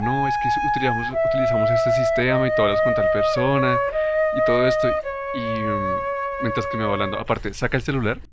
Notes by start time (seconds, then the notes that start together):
0.00 G#5
1.12 E5
2.25 D#5
3.35 C#5
3.91 D#5
5.03 C#5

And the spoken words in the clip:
no, es que utilizamos, utilizamos este sistema y todas con tal persona y todo esto. Y mm, mientras que me va hablando, aparte, saca el celular